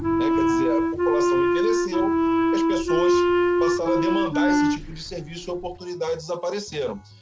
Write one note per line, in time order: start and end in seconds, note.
0.00 0.95 E4
0.95 1.89 F4
1.89 2.84 E4
2.84 3.80 F4
3.81 4.29 E4
4.29 4.77 D4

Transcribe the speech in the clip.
Né? Quer dizer, a população envelheceu e as pessoas passaram a demandar esse tipo de serviço e oportunidades apareceram.